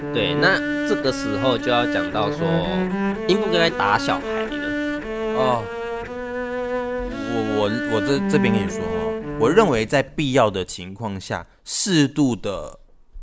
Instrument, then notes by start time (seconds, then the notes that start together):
cello
0.00 D3
0.51 D4
1.07 C#4
1.59 D4
2.13 D3
2.37 E3
2.65 F#3
2.90 G3
3.15 A3
3.70 B3
3.95 C#4
4.21 A3
4.49 D4
5.02 A3
5.53 A#3
6.06 B3
7.12 C#4
7.66 D4
8.15 G3
8.69 A3
9.21 D3